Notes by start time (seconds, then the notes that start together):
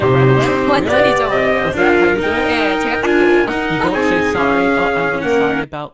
0.00 C3 D#4 G4 C5
0.42 C4
0.86 B3 G4 D5
1.28 C4 D#5
1.55 C5
1.72 D4 F4 A#4 F5
2.16 D#4 G5
3.02 D4 F4 G#5
3.47 D#4 F#5
3.90 C4 G#4 G#5
4.34 C#4 F5
5.20 A#3 A#4 F#5